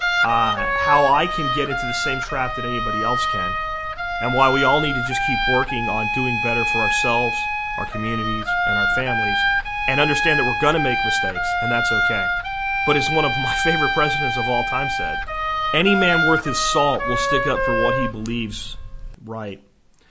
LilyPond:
\new Staff \with { instrumentName = "oboe" } { \time 4/4 \tempo 4 = 106 f''8 dis''8 cis''4 dis''4 f''4 | dis''2. f''4~ | f''4 g''4 gis''2~ | gis''2 dis''4 f''4 |
g''4 gis''2 g''4 | f''2 g''2~ | g''2. dis''4 | f''4 dis''4 cis''4 c''4 | }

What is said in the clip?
uh, how I can get into the same trap that anybody else can, and why we all need to just keep working on doing better for ourselves, our communities, and our families, and understand that we're going to make mistakes, and that's okay. But as one of my favorite presidents of all time said, any man worth his salt will stick up for what he believes right.